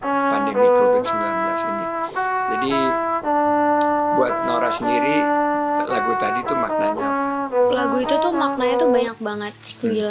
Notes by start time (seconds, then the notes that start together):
0.03 C#4
0.54 B3
1.04 E4
2.15 F#4
2.70 E4
3.23 D4
4.27 E4
4.81 D4
5.89 F#4
6.45 E4
6.68 D#4
6.99 C#4
7.50 B3
7.74 C#4
8.05 D#4
8.32 C#4
8.58 B3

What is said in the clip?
pandemi COVID-19 ini. Jadi buat Nora sendiri lagu tadi tuh maknanya apa? lagu itu tuh maknanya tuh banyak banget setinggi Hmm.